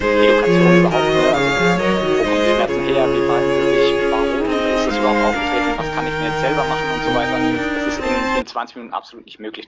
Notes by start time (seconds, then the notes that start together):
0.00 G#3 D#4 G#4 C5
0.42 F3 F4 C#5
0.89 D#3 F#4 A#4 D#5
1.11 C5
1.32 C#3 G#4 C#5 F5
1.58 F3
1.78 F#3 A#4 D#5
2.00 D#3 F#4
2.23 G#3 D#4 C5
2.44 F4
2.55 F#4
2.64 C#3 F4 G#4 C#5
4.00 C#4
4.44 C4 D#4 D#5
4.88 G#3 C5 F5
5.33 A#3 D4 A#4
5.77 D#3 D#4 G5
7.10 D#4
7.55 D4
7.98 C4 C5 A5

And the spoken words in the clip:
Education überhaupt, ne? Also wo kommen die Schmerzen her, wie verhalten sie sich, warum ist das überhaupt aufgetreten, was kann ich denn jetzt selber machen und so mhm. weiter. Das ist in den 20 Minuten absolut nicht möglich.